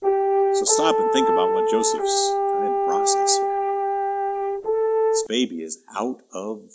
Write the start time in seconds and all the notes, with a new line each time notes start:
0.02 G4
0.67 A4
1.98 G4
4.65 A4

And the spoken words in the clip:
So stop and think about what Joseph's trying to process here. This baby is out of